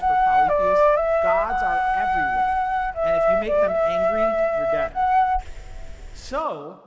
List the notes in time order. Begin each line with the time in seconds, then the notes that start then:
0.00 F#5
0.48 D5
0.96 E5
1.46 F#5
2.94 E5
3.47 D5
3.67 E5
4.92 F#5